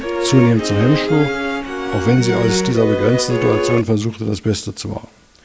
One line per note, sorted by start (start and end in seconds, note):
0.00 0.56 A#3
0.00 0.56 F4
0.00 0.54 A#4
0.00 0.55 C#5
0.54 1.09 C4
0.54 1.11 D#4
0.54 1.63 G#4
0.54 1.07 D#5
1.07 1.63 C#4
1.07 2.21 C#4
1.07 1.62 F5
1.65 2.17 A#3
1.65 2.19 F#4
1.65 2.74 F#5
2.17 2.71 F#3
2.17 3.30 F#4
2.17 2.74 A#4
2.72 3.81 B3
2.72 3.28 B4
2.72 3.30 D#5
3.28 3.81 F4
3.28 3.81 G#4
3.28 3.81 C#5